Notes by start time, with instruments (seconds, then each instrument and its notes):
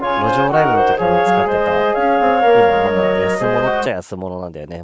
0.00 bassoon C#3, trombone F4, clarinet C#5, flute G#5
0.25 clarinet C5
0.48 bassoon D#3, trombone F#4, clarinet A#4, flute F#5
0.76 clarinet C5
0.97 bassoon F3, trombone G#4, clarinet C#5, flute F5
1.25 bassoon F#3
1.45 bassoon G#3, clarinet C5, flute D#5
1.94 bassoon C#4, clarinet C#5, flute F5
2.19 bassoon C4
2.41 bassoon A#3, trombone A#4
2.69 bassoon G#3
2.88 bassoon F#3, flute D#5
3.39 bassoon G#3, trombone G#4, clarinet C5
3.65 trombone F#4